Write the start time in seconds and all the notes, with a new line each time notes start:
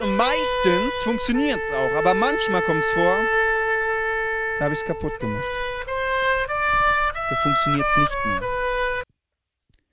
0.00 B4
1.33 A4
5.19 B4
5.87 C5
6.48 D5
7.13 E5
7.78 D5
8.09 C#5
8.40 B4